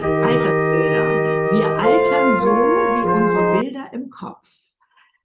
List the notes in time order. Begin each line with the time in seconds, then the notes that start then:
0.00 D#3 G4 A#4 D#5
1.80 A3 F4 C5 F5
2.39 A#3 A#4 C#5
3.00 F3 G#4
3.06 C5
3.33 D#4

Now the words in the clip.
Aha. Altersbilder. Wir altern so wie unsere Bilder im Kopf.